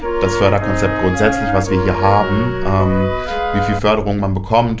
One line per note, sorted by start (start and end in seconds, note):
0.00 0.55 A#3
0.00 0.56 F4
0.00 0.55 A#4
0.00 0.57 C#5
0.56 1.10 C4
0.56 1.11 D#4
0.56 1.65 G#4
0.56 1.11 D#5
1.10 1.64 C#4
1.10 1.37 C#4
1.10 1.64 F5
1.37 1.64 D#4
1.64 2.17 A#3
1.64 2.18 F4
1.64 2.76 A#4
1.64 2.73 C#5
2.17 2.72 F#3
2.17 3.27 F#4
2.75 3.29 B3
2.75 3.79 B4
2.75 3.26 D#5
3.26 3.79 G#3
3.26 3.79 G#4
3.26 3.79 F5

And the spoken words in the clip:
das Förderkonzept grundsätzlich, was wir hier haben, ähm, wie viel Förderung man bekommt.